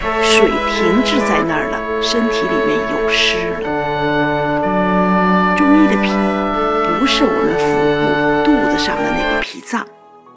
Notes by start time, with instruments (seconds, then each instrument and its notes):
0.00 cello A3, trombone A4, viola C#5, oboe E5
0.49 cello G#3, trombone E4, viola B4
0.73 viola A4
0.98 viola B4
1.19 oboe D5
1.45 cello A3, viola A4, oboe C#5
3.63 cello D3, trombone D4, oboe F#5
4.62 cello F#3, oboe D5
5.56 cello G3, viola B4
6.08 oboe E5
6.53 cello A3, viola A4
7.03 trombone C#4
7.48 cello D3, trombone D4, oboe F#5
8.45 cello D4
8.94 cello A#3, viola A#4, oboe G5
9.18 cello A3, viola C5